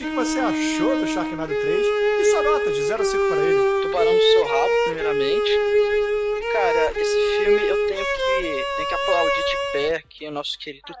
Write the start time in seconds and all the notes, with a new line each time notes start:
0.01 D#4
1.47 G#4
2.96 G4
3.97 A4
4.44 A#4
4.98 G#4
6.41 A#4
6.94 G#4
7.95 C#5
8.17 C5
8.41 C#5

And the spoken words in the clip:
que, que você achou do Sharknado 3 e sua nota de 0 a 5 para ele. Tubarão no seu rabo, primeiramente. Cara, esse filme eu tenho que tenho que aplaudir de pé aqui o nosso querido